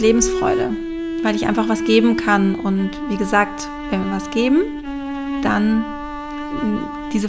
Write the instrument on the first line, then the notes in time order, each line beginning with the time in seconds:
viola
0.00 F#4
0.68 E4
2.77 D4
4.83 C#4
5.51 D4